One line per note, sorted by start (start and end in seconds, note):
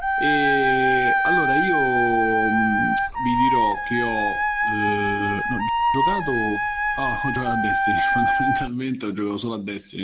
0.00 3.09 G5
3.14 3.73 A#5
3.73 5.59 G#5
5.59 6.19 A#5
6.19 7.43 G#5
7.43 8.67 G5